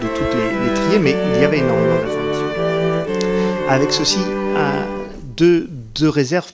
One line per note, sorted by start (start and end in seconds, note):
0.00 0.50 A3
0.00 1.02 E4
0.00 0.51 C5
0.00 1.02 E5
0.50 1.01 G3
0.50 1.02 B4
1.02 1.52 F#3
1.02 3.06 A3
1.02 1.53 A4
1.02 1.54 D5
1.52 2.03 E3
1.52 2.03 G4
1.52 2.05 C5
2.03 2.55 D3
2.03 2.54 F#4
2.03 3.07 D5
2.55 3.06 E3
2.55 3.04 G4
3.04 3.58 F#3
3.04 5.10 D4
3.04 3.55 A4
3.04 4.08 C5
3.57 4.08 D3
3.57 4.07 F#4
4.07 5.10 G3
4.07 5.09 G4
4.07 5.11 B4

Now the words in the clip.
toutes les, trier, mais il y avait énormément d'informations. Avec ceci, deux, réserves